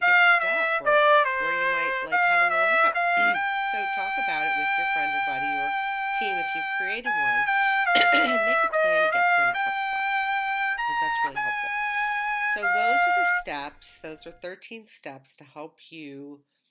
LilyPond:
\new Staff \with { instrumentName = "trumpet" } { \time 4/4 \tempo 4 = 143 f''4 e''4 d''4 c''4~ | c''4 f''4 e''4 f''4 | g''1~ | g''1~ |
g''8. gis''4 g''4 f''4 e''16~ | e''8. dis''4 f''4 g''4~ g''16~ | g''4.~ g''16 ais''4~ ais''16 gis''4~ | gis''2 f''2 | }